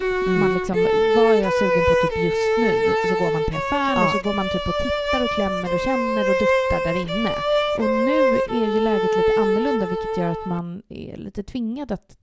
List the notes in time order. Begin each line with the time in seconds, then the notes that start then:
0.00 F#4
0.74 A4
1.42 B4
2.10 A4
3.52 C#5
4.23 D5
5.64 C5
7.08 D5
7.80 C5
8.47 A4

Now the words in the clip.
Mm. man liksom, vad är jag sugen på typ just nu? Så går man till affären Ja. och så går man typ och tittar och klämmer och känner och duttar där inne. Och nu är ju läget lite annorlunda vilket gör att man är lite tvingad att